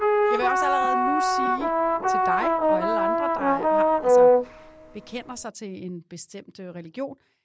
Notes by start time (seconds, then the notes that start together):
0.00 G#4
0.41 F#4
1.60 E4
2.03 F#4
2.41 E4
2.60 D#4
2.79 E4
3.39 C#4
3.62 D#4
4.02 B3